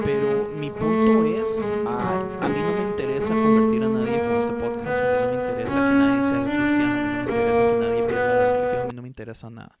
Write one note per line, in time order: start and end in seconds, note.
0.00 0.80 G#3
0.80 1.60 A3
1.60 2.01 G#3
2.02 2.43 F#3
2.45 3.25 G#3
3.25 4.04 A3
4.04 4.84 A#3
4.84 5.65 B3
5.68 6.46 C#4
6.46 7.27 D4
7.29 8.10 A#3
8.10 8.90 B3